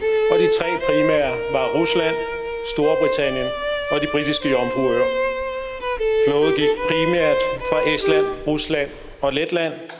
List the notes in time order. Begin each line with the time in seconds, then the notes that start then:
0.00 A4
0.61 A#4
0.79 C5
1.21 A#4
2.81 C5
3.21 D5
4.40 C5
5.80 B4
5.98 A4
6.41 G4
6.59 A4
6.76 B4
7.17 C5
7.60 B4
8.00 G4